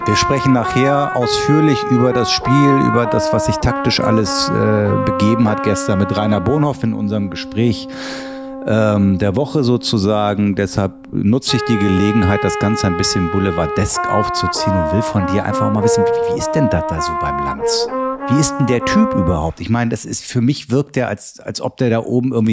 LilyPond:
\new Staff \with { instrumentName = "trombone" } { \time 4/4 \tempo 4 = 99 f'4 fis'4 gis'4. fis'8 | f'4 dis'4 cis'8 c'8 cis'4 | c'4 cis'2 c'4~ | c'1~ |
c'2. gis'4~ | gis'2. f'4 | dis'4 cis'8 c'8 ais4 dis'4 | f'4 ais8 c'8 cis'4 c'4 | }